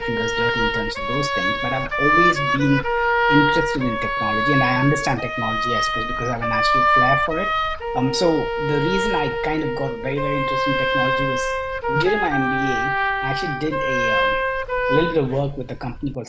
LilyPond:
\new Staff \with { instrumentName = "oboe" } { \time 4/4 \tempo 4 = 127 ais'2 cis''2 | d''4 cis''8 b'8 ais'2 | cis''2. dis''4~ | dis''4. d''2 dis''8~ |
dis''8 ais'2.~ ais'8~ | ais'4. c''2~ c''8~ | c''4 ais'8 gis'8 g'2~ | g'4 c''2 b'4 | }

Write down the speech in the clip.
fingers dirty in terms of those things. But I've always been interested in technology, and I understand technology, I suppose, because I have a natural flair for it. Um, so the reason I kind of got very, very interested in technology was during my MBA. I actually did a um, a little bit of work with a company called